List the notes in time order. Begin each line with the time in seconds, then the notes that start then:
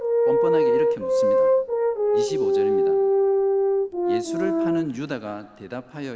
0.00 A#4
0.99 C5
1.68 A#4
1.95 G#4
2.27 G4
3.92 F4
4.24 E4